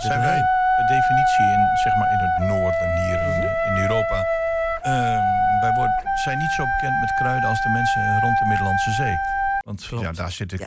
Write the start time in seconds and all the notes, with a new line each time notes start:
0.00 F#5
2.39 E5
4.81 F#5
6.04 G5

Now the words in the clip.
Zijn wij per definitie in, zeg maar in het noorden hier mm -hmm. in, in Europa Um, wij worden, zijn niet zo bekend met kruiden als de mensen rond de Middellandse Zee. Want ja, daar zit het ja.